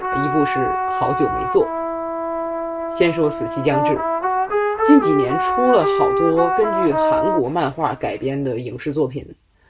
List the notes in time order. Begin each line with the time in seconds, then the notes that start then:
0.00 F#4
1.58 E4
3.70 D4
3.95 E4
4.22 F#4
4.50 G#4
4.78 A4
5.01 G4
5.28 F#4
5.80 G4
6.36 F#4
6.63 E4
6.90 D#4